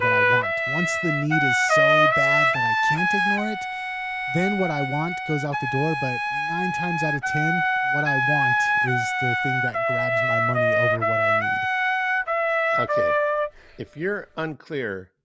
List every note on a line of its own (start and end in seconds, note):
0.00 0.42 B4
0.42 1.27 E5
1.30 1.69 F#5
1.69 2.11 D#5
2.11 2.54 E5
2.54 2.96 A5
2.96 3.37 G#5
3.37 5.48 F#5
5.51 7.20 G#5
7.21 8.05 F#5
8.05 8.87 G#5
8.87 9.71 F#5
9.73 10.54 E5
10.54 10.96 D#5
11.00 11.41 E5
11.41 12.25 F#5
12.26 12.88 E5
12.88 13.51 D5